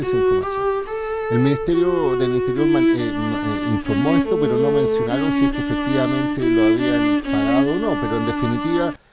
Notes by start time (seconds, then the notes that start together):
0.02 F#4
0.42 G4
0.86 A4
1.72 F#4
2.56 E4
2.97 D4
3.85 C#4
4.24 A3
5.09 C#4
5.52 D4
6.42 E4
6.78 D4
7.25 C#4
7.66 D4